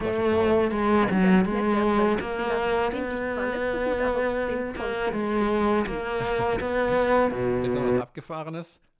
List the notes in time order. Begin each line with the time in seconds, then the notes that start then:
0.00 A3
0.71 G#3
1.10 F#3
1.45 G#3
2.20 A#3
2.91 B3
4.76 A#3
5.12 G#3
5.86 A#3
6.60 B3
7.31 B2